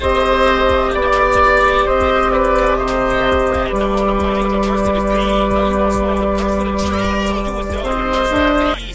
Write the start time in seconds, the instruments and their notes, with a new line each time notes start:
0.00 bassoon C4, clarinet G4, oboe C5, flute D#5
0.94 bassoon B3, flute D5, oboe D5
1.85 bassoon C4, oboe C5, flute D#5
2.32 oboe B4, flute D5
2.75 bassoon C3, oboe C5, flute D#5
3.68 bassoon G3, oboe B4, flute D5
7.82 bassoon C4, oboe C5, flute D#5
8.30 bassoon D4